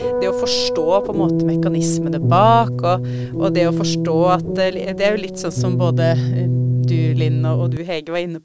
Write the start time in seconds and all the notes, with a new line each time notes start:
0.00 B3
1.13 E3
2.22 B2
3.33 E3
4.46 F#3
5.55 B2